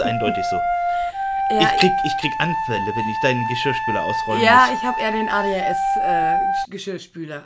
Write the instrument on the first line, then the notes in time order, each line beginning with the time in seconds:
flute
0.00 F5
1.12 G5
2.21 A5
5.57 G5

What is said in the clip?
eindeutig so. Ja, ich, krieg, ich krieg Anfälle, wenn ich deinen Geschirrspüler ausräumen ja muss. ich habe eher den ADHS-Geschirrspüler.